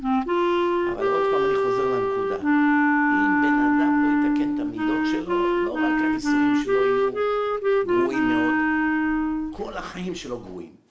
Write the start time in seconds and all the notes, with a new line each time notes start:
0.00 C4
0.25 F4
0.98 G4
2.40 D4
4.74 D#4
5.26 F4
5.71 D#4
6.21 D4
6.65 G4
7.12 G#4
7.61 G4
7.85 F4
8.10 D#4